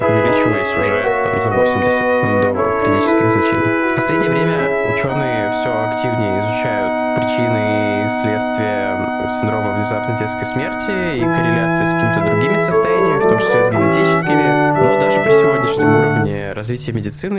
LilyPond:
<<
  \new Staff \with { instrumentName = "trumpet" } { \time 4/4 \tempo 4 = 118 e''2. dis''4~ | dis''4 cis''4 b'2~ | b'4 e''4 fis''2~ | fis''1~ |
fis''1~ | fis''2 gis''2 | e''4 cis''4 d''4 e''4 | fis''4 e''2 fis''4 | }
  \new Staff \with { instrumentName = "horn" } { \time 4/4 b'4 cis''2 b'4~ | b'4 a'2 gis'8 fis'8 | gis'2 b'2~ | b'1~ |
b'1~ | b'1 | gis'4 a'2 g'4 | fis'4 b'4 a'2 | }
  \new Staff \with { instrumentName = "trombone" } { \time 4/4 gis'2 fis'2~ | fis'4 e'2.~ | e'2 dis'2~ | dis'1~ |
dis'1~ | dis'2 e'2~ | e'2 a8 b8 cis'4 | d'2 cis'4 a4 | }
  \new Staff \with { instrumentName = "tuba" } { \time 4/4 e'8 dis'8 cis'8 b8 ais4 b4~ | b4 cis'8 d'8 e'2 | e4 cis'4 b2~ | b1~ |
b1~ | b2 e2~ | e4 a8 g8 fis4 e4 | d4 g4 a4 d4 | }
>>